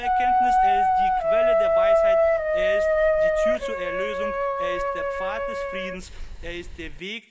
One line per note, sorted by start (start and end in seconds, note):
0.00 1.19 F#5
1.19 2.38 E5
2.38 3.58 D#5
3.59 5.99 C#5